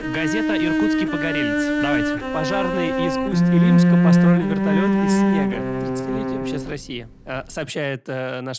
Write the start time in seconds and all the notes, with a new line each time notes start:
0.00 D#4
1.07 D4
2.20 C4
3.31 F3
4.40 G3
5.53 C3